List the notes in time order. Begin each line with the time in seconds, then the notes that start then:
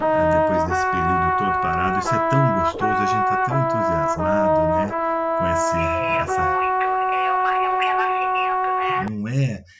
0.00 D#4
0.69 F#4
2.05 E4
2.81 F#4
3.50 E4
4.18 D#4
4.88 E4
6.27 F#4